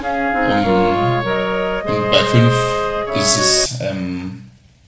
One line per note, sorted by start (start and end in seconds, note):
0.00 0.30 C#4
0.00 0.33 C#4
0.00 0.62 G#4
0.00 1.23 F5
0.33 0.63 C4
0.33 0.63 D#4
0.62 0.93 A#3
0.62 1.23 F4
0.62 1.83 C#5
0.93 1.23 G#3
1.23 1.83 F#3
1.23 1.83 A#4
1.23 3.07 D#5
1.83 3.04 G#3
1.83 3.35 G#4
1.83 3.05 C5
3.05 3.66 C#3
3.05 3.66 C#5
3.05 3.37 E5
3.35 3.66 F#4
3.35 3.66 D#5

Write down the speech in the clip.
Um, und bei 5 ist es, ähm,